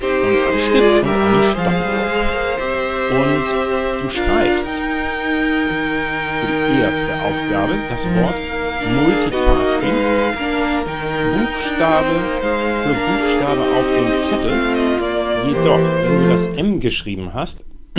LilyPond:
<<
  \new Staff \with { instrumentName = "violin" } { \time 4/4 \tempo 4 = 116 c''4. d''8 e''4 f''4~ | f''4 e''2. | f''4 g''2.~ | g''1 |
f''2 dis''4 f''4~ | f''4 g''2. | f''2 dis''2 | f''8 dis''8 d''4 c''2 | }
  \new Staff \with { instrumentName = "violin" } { \time 4/4 g'4 gis'4 ais'4 c''4~ | c''1 | ais'1~ | ais'1~ |
ais'4. gis'8 fis'4 b'4 | ais'2. c''4~ | c''4 ais'8 gis'8 g'2 | f'2 g'4 f'4 | }
  \new Staff \with { instrumentName = "viola" } { \time 4/4 dis'4. f'8 g'4 gis'4~ | gis'4 g'2. | f'4 dis'2.~ | dis'1~ |
dis'4 d'4 dis'2 | d'4 dis'2.~ | dis'4 d'4 dis'2 | c'4 ais2 a4 | }
  \new Staff \with { instrumentName = "cello" } { \time 4/4 c'8 ais8 gis4 g4 f8 g8 | gis8 ais8 c'2. | d'4 dis'2 dis4~ | dis2.~ dis8 f8 |
ais2 b8 ais8 gis4 | ais4 dis4 dis'8 d'8 c'8 ais8 | gis4 ais4 c'2 | a4 ais4 e4 f4 | }
>>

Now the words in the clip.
und einen Stift und eine Stoppuhr. Und du schreibst für die erste Aufgabe das Wort Multitasking, Buchstabe für Buchstabe auf den Zettel. Jedoch, wenn du das M geschrieben hast,